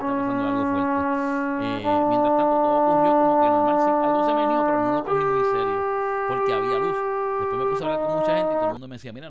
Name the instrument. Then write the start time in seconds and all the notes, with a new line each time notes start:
trombone
0.00 C#4
1.82 D4
5.06 G4
7.82 D#4